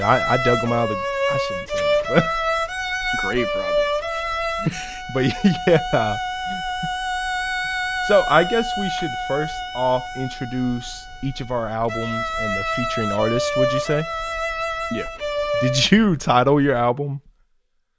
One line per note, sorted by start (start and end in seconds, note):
0.00 0.65 E5
0.65 1.65 C#5
1.68 2.02 D5
2.04 2.68 E5
2.68 3.34 F#5
3.36 4.01 D5
4.01 4.68 E5
4.71 11.88 F#5
11.88 13.18 E5
13.18 13.84 D5
13.84 15.18 E5
15.19 15.86 D5